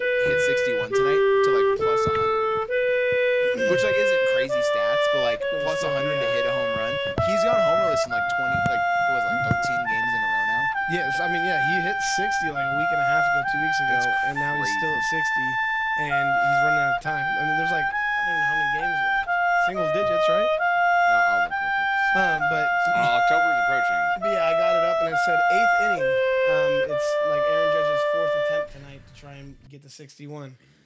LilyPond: \new Staff \with { instrumentName = "clarinet" } { \time 4/4 \tempo 4 = 67 b'4 g'4 a'4 b'4 | c''4 d''4 cis''2 | e''4 f''2 a''4 | g''2 f''4 g''4 |
a''2 f''4 g''4 | gis''4 g''8 f''8 dis''4 f''4 | g''4 f''2 e''4 | f''4 c''4 d''2 | }